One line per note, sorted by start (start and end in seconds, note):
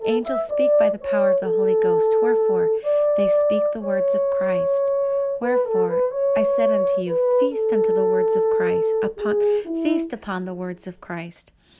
0.00 0.23 A4
0.25 0.48 E5
0.49 0.96 D5
1.00 1.42 C#5
1.42 2.83 A4
2.83 3.76 D5
3.80 5.41 C#5
5.41 5.65 B4
5.65 5.88 A4
5.88 6.11 B4
6.11 7.04 C#5
7.06 7.51 B4
7.51 9.15 A4
9.17 9.63 G#4
9.65 10.11 E4